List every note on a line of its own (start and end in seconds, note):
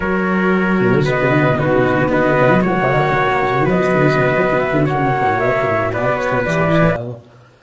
0.00 1.05 F#3
0.00 1.55 F#4
0.00 1.04 A#4
0.00 1.04 C#5
1.04 1.56 B3
1.04 1.57 B4
1.04 1.59 D#5
1.55 2.08 B2
1.55 2.08 D#4
1.55 2.10 F#4
1.55 2.11 B4
2.08 2.60 B3
2.08 6.45 F#4
2.08 2.62 B4
2.08 2.63 D#5
2.60 3.66 A#3
2.60 3.65 C#5
2.60 3.68 F#5
3.65 4.86 B3
3.65 4.83 B4
3.65 4.59 D#5
4.59 4.86 E5
4.85 5.91 A#3
4.85 5.90 C#5
4.85 5.39 F#5
5.39 5.92 E5
5.92 6.45 B3
5.92 6.96 B4
5.92 6.16 D5
6.16 6.42 C#5
6.44 6.96 E3
6.44 6.69 G4
6.44 6.96 D5
6.69 6.96 E4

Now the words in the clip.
Y a veces podemos nosotros decir, oye, mira, también prepárate, porque si alguna vez te dicen, fíjate que tienes una enfermedad terminal, que estás desahuciado,